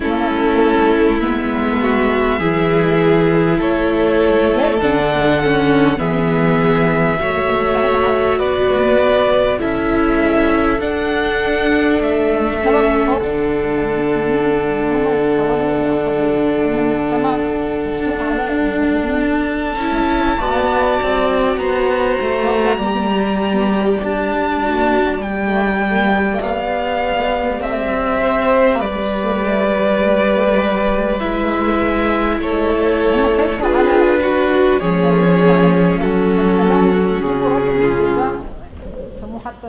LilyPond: <<
  \new Staff \with { instrumentName = "violin" } { \time 4/4 \tempo 4 = 50 a'4 e''2 cis''4 | fis''4 e''2 d''4 | e''4 fis''4 e''4 fis''4~ | fis''1 |
a''2 ais''2 | a''4 g''4 f''4 e''4 | d''2 e''4 cis''4 | b'4 cis''4 a'4 gis'4 | }
  \new Staff \with { instrumentName = "violin" } { \time 4/4 e'4. fis'8 gis'4 a'4~ | a'4 gis'4 cis''4 b'4 | a'1~ | a'1~ |
a'4 d''4 c''4 d''4~ | d''2.~ d''8 c''8 | b'2. a'4 | gis'8 fis'8 gis'4 fis'4. f'8 | }
  \new Staff \with { instrumentName = "viola" } { \time 4/4 cis'4 b4 e'2 | d'8 cis'8 b4 fis'2 | e'4 d'4. cis'8 d'4~ | d'1~ |
d'8 e'8 fis'2 g'4~ | g'8 fis'8 g'2.~ | g'2 e'2 | f'8 fis'8 cis'2. | }
  \new Staff \with { instrumentName = "cello" } { \time 4/4 a4 gis4 e4 a4 | d4 e4 a4 b4 | cis'4 d'4 a4 d4~ | d2. d'4~ |
d'8 cis'8 b8 c'8 b8 a8 g4 | d'4 g4 b4 c'4 | g2 gis4 a4 | d'4 f4 fis4 cis4 | }
>>